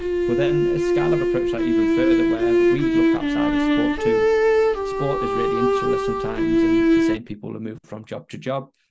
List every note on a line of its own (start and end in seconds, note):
0.00 1.57 F4
1.57 2.37 E4
2.39 2.79 F4
2.79 3.19 E4
3.20 3.97 D4
3.97 4.74 A4
4.74 6.34 G4
6.37 7.17 E4